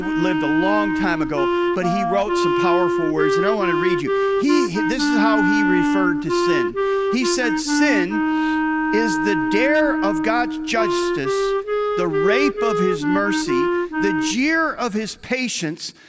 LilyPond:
\new Staff \with { instrumentName = "clarinet" } { \time 4/4 \tempo 4 = 134 dis'2. f'4 | ais4 f'2 g'4 | f'4 g'4 f'8 dis'8 d'4~ | d'2 f'4 g'4 |
f'8 dis'8 d'4 dis'2~ | dis'1 | f'4 g'4 gis'4 g'4 | gis'4 d'8 dis'8 f'4 dis'4 | }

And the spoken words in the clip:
lived a long time ago, but he wrote some powerful words, and I want to read you. He, this is how he referred to sin. He said, Sin is the dare of God's justice, the rape of his mercy, the jeer of his patience,